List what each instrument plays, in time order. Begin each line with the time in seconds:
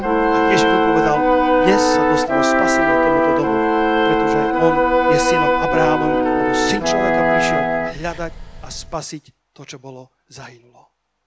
0.00 bassoon A3, clarinet E4, oboe C5, flute F#5
1.11 bassoon B3, clarinet D#4, oboe B4
1.70 oboe A4
2.26 bassoon C4, clarinet E4, oboe G4, flute E5
2.84 bassoon B3
3.41 bassoon A3, oboe C5, flute F#5
4.50 bassoon B3, oboe B4
5.68 bassoon B2, clarinet D#4
6.24 oboe A4
6.77 bassoon E3, clarinet B3, oboe G#4, flute E5